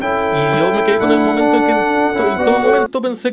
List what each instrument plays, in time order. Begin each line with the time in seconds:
0.00 tuba C#4, trombone E4, horn A4, trumpet G5
0.99 tuba D4, trumpet F#5
1.38 trombone D4
2.12 tuba C#4, trombone E4
2.36 tuba B3, trombone F#4, horn D5
2.62 tuba A3, horn C#5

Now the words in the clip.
Y yo me quedé con el momento en que en, to- en todo momento pensé